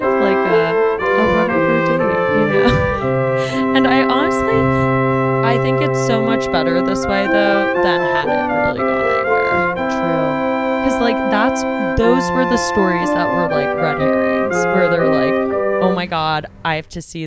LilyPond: <<
  \new Staff \with { instrumentName = "trumpet" } { \time 4/4 \tempo 4 = 120 c''2 d''4 c''4 | d''2 e''2~ | e''1~ | e''2 f''8 g''4 a''8~ |
a''8 g''8 f''8 e''4 f''4 g''8~ | g''1 | a''2. g''8 f''8 | dis''4 f''4 dis''4 d''4 | }
  \new Staff \with { instrumentName = "horn" } { \time 4/4 g'4 a'4 b'4 c''4~ | c''4 b'4 c''4 g'4~ | g'1~ | g'2~ g'8 c''4.~ |
c''8 d''4 c''2~ c''8~ | c''1~ | c''2 d''2 | c''2. b'4 | }
  \new Staff \with { instrumentName = "trombone" } { \time 4/4 e'2 f'4 g'4 | a'4 g'2 c'4~ | c'1~ | c'2. g'8 f'8 |
e'8 d'4 g'4 f'4 e'8~ | e'1 | f'2. g'4~ | g'4 gis'4 g'2 | }
  \new Staff \with { instrumentName = "tuba" } { \time 4/4 c'4 a4 g8 f8 e4 | f8 d8 g4 c4 c'4~ | c'4 c2.~ | c8 c'2 e'4 f'8~ |
f'8 b4 c'8 ais8 a8 f8 c'8~ | c'1 | f4 f'8 e'8 d'8 c'8 b4 | c'4 f4 c'4 g4 | }
>>